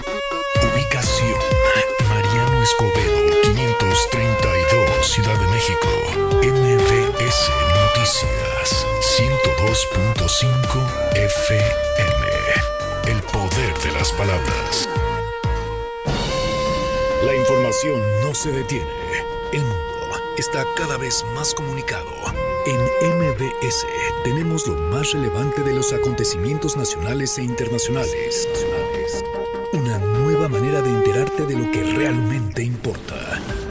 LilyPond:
\new Staff \with { instrumentName = "violin" } { \time 4/4 \tempo 4 = 59 cis''4 c''4 ais'4 gis'8 ais'8 | c''4 ais'4 g'4 d''4 | c''2 d''2~ | d''4 ais'2. |
c''2 ais'2~ | ais'2 c''4 ais'4 | gis'2. ais'4~ | ais'4. gis'8 g'4 dis'4 | }